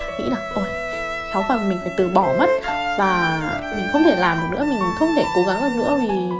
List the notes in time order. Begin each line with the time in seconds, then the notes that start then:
0.00 E5
2.21 C5
2.62 F5
3.01 G5
3.41 F5
3.61 G5
4.60 A5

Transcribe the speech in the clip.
nghĩ là ôi khéo và mình phải từ bỏ mất và mình không thể làm được nữa mình không thể cố gắng được nữa vì